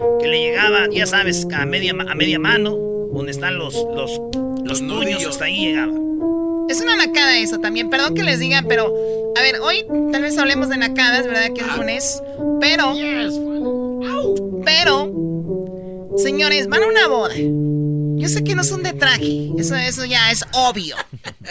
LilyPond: \new Staff \with { instrumentName = "tuba" } { \time 4/4 \tempo 4 = 97 ais4 gis8 fis8 f8 cis8 fis8 dis8 | gis4 cis4 ais4 c'4 | cis'4 dis'4 e'2~ | e'4 e4 a2 |
d'4 c'4 b4 cis'4 | d'2 b4 g8 fis8 | g8 e8 fis4 g4 a4 | d2 cis4 d8 e8 | }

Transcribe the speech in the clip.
que le llegaba, ya sabes, a media, a media mano, donde están los, los, los, Los puños, nudillos. hasta ahí llegaba. Es una nacada eso también. Perdón que les diga, pero. A ver, hoy tal vez hablemos de nacadas, ¿verdad? Que es lunes. Pero. Pero. Señores, van a una boda. Yo sé que no son de traje. Eso, eso ya es obvio.